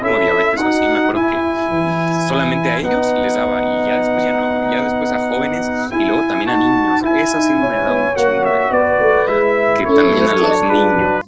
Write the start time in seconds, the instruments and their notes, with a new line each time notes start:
0.00 tuba C#4, trombone E4, horn A4, trumpet E5
0.55 tuba D#4, trombone D#4, horn F#4, trumpet F#5
1.13 tuba E4, trombone E4, horn B4, trumpet G#5
1.68 tuba E3
2.81 tuba B3, trombone D#4, trumpet F#5
5.90 trombone E4, tuba E4, trumpet G#5
6.46 tuba D#4, trombone F#4, trumpet A5
7.02 trombone E4, tuba E4, trumpet G#5
7.30 tuba D#4
7.59 tuba C#4, horn C#5
7.86 tuba B3
8.15 tuba A#3, trombone F#4, trumpet F#5
8.44 trumpet E5
8.70 tuba B3, horn B4, trumpet D5
8.99 tuba A3
9.27 tuba G#3, trombone E4, trumpet E5
9.84 tuba A3, horn A4, trumpet C#5
10.13 tuba F#3
10.41 trombone D4
10.67 tuba G#3, horn F4, trumpet B4
10.94 tuba F#3, horn F#4